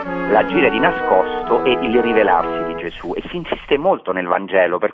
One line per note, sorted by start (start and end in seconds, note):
0.00 0.49 F3
0.00 0.94 C#4
0.00 0.25 C#5
0.06 0.52 G#4
0.25 0.48 B4
0.48 0.72 F#3
0.48 1.41 F#4
0.48 0.95 A4
0.75 0.98 E3
0.96 1.45 D#3
0.96 2.84 B3
0.96 1.21 B4
1.21 1.44 A4
1.41 1.91 E3
1.41 1.88 E4
1.41 1.91 G#4
1.91 2.37 D#3
1.91 2.35 F#4
1.91 2.38 A4
2.35 2.85 E3
2.35 2.82 E4
2.35 2.86 G#4